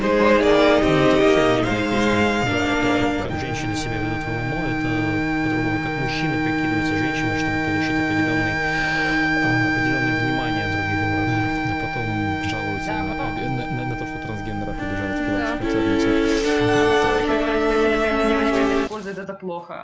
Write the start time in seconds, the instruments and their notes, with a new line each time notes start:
0.00 cello G#3, viola D#4, violin G#4 C5
0.40 cello A#3, violin D5
0.80 cello C4, violin G4 D#5
1.21 cello A#3
1.63 cello G#3, violin C5 F5
2.44 cello A#3, viola D4, violin A#4
3.28 cello D#3, viola D#4, violin G5
14.78 cello D4
15.61 cello C#4, viola E4, violin A4
16.43 cello D4, viola D4, violin F#5
17.27 cello A3, violin E5
18.08 viola C#4
18.48 violin G4